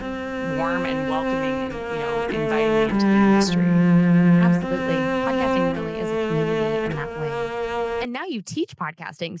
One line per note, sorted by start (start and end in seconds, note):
0.00 1.70 C4
1.70 2.28 A#3
2.31 2.89 A3
2.91 3.46 G3
3.46 4.62 F3
4.62 5.75 C4
5.75 6.90 A3
6.92 8.05 A#3